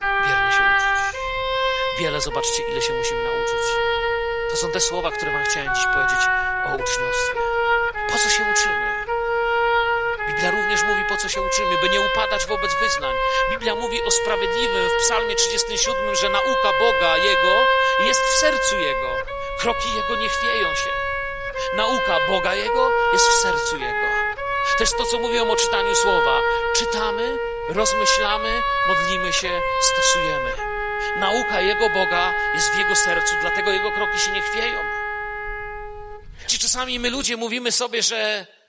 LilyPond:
\new Staff \with { instrumentName = "oboe" } { \time 4/4 \tempo 4 = 53 g'4 c''4 ais'2~ | ais'8 gis'8 fis'4 b'8 ais'8 gis'4 | ais'4 gis'4 c''4 cis''8 c''8 | ais'2 c''2~ |
c''4 cis''2 c''4 | ais'4 gis'8 cis''8 ais'2~ | ais'8 c''8 cis''4 c''4 gis'4~ | gis'1 | }